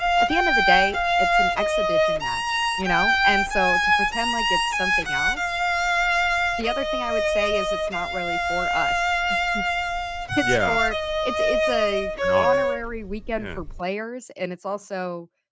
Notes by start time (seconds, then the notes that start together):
0.00 F5
0.29 G5
0.93 F5
1.56 D#5
2.19 A#5
2.84 G5
3.50 G#5
4.12 A#5
4.72 G#5
5.05 F#5
5.36 F5
6.63 D#5
7.91 F5
10.27 F#5
10.59 F5
10.90 D#5
12.17 C#5